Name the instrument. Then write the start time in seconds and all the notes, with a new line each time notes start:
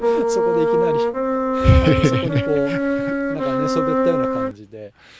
bassoon
0.00 A#3
1.12 C4
2.27 C#4
3.38 C4